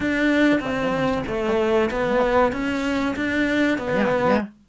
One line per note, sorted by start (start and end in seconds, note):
0.00 0.59 D4
0.59 1.23 C4
1.26 1.89 A3
1.90 2.52 B3
2.52 3.15 C#4
3.16 3.78 D4
3.78 4.40 B3